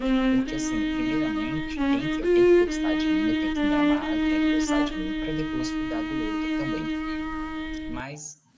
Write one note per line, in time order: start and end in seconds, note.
0.00 0.44 C4
0.46 1.77 D#4
1.77 1.99 C#4
2.00 2.22 D#4
2.22 2.67 F4
2.67 3.55 D#4
3.55 4.00 D4
4.02 4.67 D#4
4.67 4.89 D4
4.90 8.00 D#4